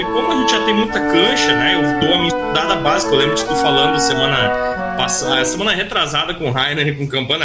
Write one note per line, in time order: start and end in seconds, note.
0.00 0.87 A3
0.00 0.85 E4
0.00 0.86 C#5
0.00 0.87 A5
0.85 1.73 D3
0.85 2.58 D4
0.85 2.16 A4
0.85 2.59 F#5
1.73 1.93 D4
1.93 2.15 C#4
2.17 2.39 B3
2.17 3.03 B4
2.40 2.58 A3
2.58 3.01 G#3
2.58 3.47 E4
2.58 2.80 E5
2.83 3.02 D5
3.02 3.45 A3
3.02 3.36 A4
3.02 3.45 C#5
3.37 3.45 G4
3.45 4.31 A#3
3.45 4.30 C#4
3.45 5.61 F#4
3.45 4.10 F#5
4.11 4.32 E5
4.30 4.74 B3
4.30 4.75 B3
4.30 4.75 D#5
4.74 5.17 F#3
4.74 5.17 A#3
4.74 5.18 C#5
5.17 5.60 B2
5.17 5.63 D#4
5.17 5.61 B4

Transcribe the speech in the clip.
E como a gente já tem muita cancha, né? Eu dou a minha estudada básica. Eu lembro de tu falando semana passada, semana retrasada com o Rainer e com o Campana.